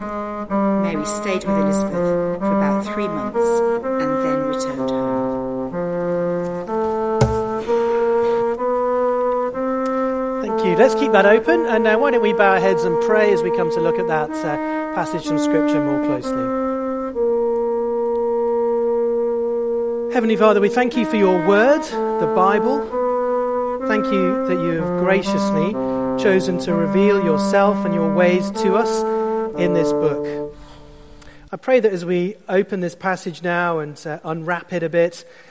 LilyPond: \new Staff \with { instrumentName = "bassoon" } { \time 4/4 \tempo 4 = 63 gis8 g8 gis8 g8 f8 g8 gis8 ais8 | c'4 c4 f4 a4 | ais4 b4 c'4 a4 | ais2. dis'4 |
d'4 c'4 ais2~ | ais2 dis'4 a4 | b4 c'4 f8 g8 c4 | g2 a4 d4 | }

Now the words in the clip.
Mary stayed with Elizabeth for about three months and then returned home. Thank you. Let's keep that open. And now, why don't we bow our heads and pray as we come to look at that uh, passage from Scripture more closely? Heavenly Father, we thank you for your word, the Bible. Thank you that you have graciously chosen to reveal yourself and your ways to us in this book. I pray that as we open this passage now and uh, unwrap it a bit,